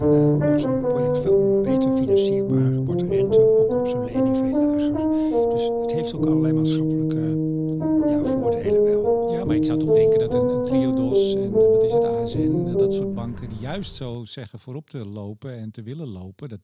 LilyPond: \new Staff \with { instrumentName = "tuba" } { \time 4/4 \tempo 4 = 146 d4 d'8 c'8 b4 g4 | c'4 g4 c4 f8 g8 | a4 b4 c'4 d'4 | dis'4 ais2 dis4~ |
dis2. dis'8 d'8 | c'8 ais8 gis4 ais4 dis4 | a4 b4 c'4 g4 | a4 ais4 dis8 f8 g4 | }